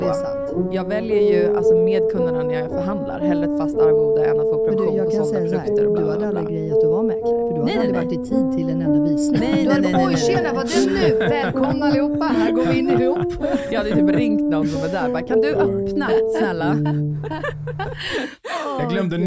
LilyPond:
\new Staff \with { instrumentName = "tuba" } { \time 4/4 \tempo 4 = 112 cis'4 fis4 gis4 a4 | b4 cis'4 d'4 a4~ | a2~ a8 gis4.~ | gis8 a4 ais4 b4 c'8~ |
c'8 d'4 dis'8 d'8 c'8 ais4 | g8 a8 ais8 c'8 d'4 e'4 | f'4 cis'4 d'4. cis'8 | b8 a8 g4 a4 d4 | }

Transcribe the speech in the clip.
det är sant. Jag väljer ju alltså med kunderna när jag förhandlar, hellre ett fast arvode än att få provision du, på sålda produkter här, och bla du bla hade bla. aldrig grejat att vara mäklare, för du hade Nej, aldrig nej, varit i tid till en enda visning. Nej, du hade nej, bara, nej, oj tjena, vad det nu? Välkomna allihopa, här går vi in ihop. Jag hade typ ringt någon som är där, bara, kan du Ja. öppna snälla? Jag glömde Åh, Gud.